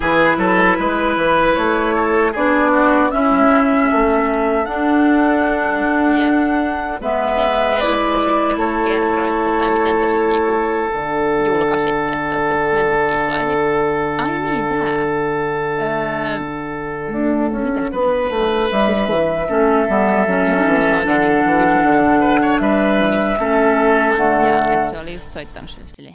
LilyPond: <<
  \new Staff \with { instrumentName = "flute" } { \time 4/4 \tempo 4 = 77 b'2 cis''4 d''4 | e''2 fis''2~ | fis''4 e''4 d''4 cis''4~ | cis''2 fis''2~ |
fis''1~ | fis''1 | e''2. fis''4~ | fis''4 e''2 fis''4 | }
  \new Staff \with { instrumentName = "oboe" } { \time 4/4 gis'8 a'8 b'4. a'8 gis'8 fis'8 | e'4 a'2.~ | a'4 b'2 a'4~ | a'1~ |
a'1~ | a'2. b'4~ | b'4 a'2.~ | a'8 b'16 cis''16 b'4 a'2 | }
  \new Staff \with { instrumentName = "clarinet" } { \time 4/4 e'2. d'4 | cis'2 d'2~ | d'4 b4 e'2~ | e'2 d'2~ |
d'1~ | d'1~ | d'4 cis'8 b8 cis'4 d'4~ | d'2 cis'4 a4 | }
  \new Staff \with { instrumentName = "bassoon" } { \time 4/4 e8 fis8 gis8 e8 a4 b4 | cis'4 a4 d'2~ | d'4 gis2 a4~ | a2 d2~ |
d1~ | d2 d'8 cis'8 b8 a8 | g8 e8 a8 g8 fis8 e8 d8 e8 | d4 g4 a4 d4 | }
>>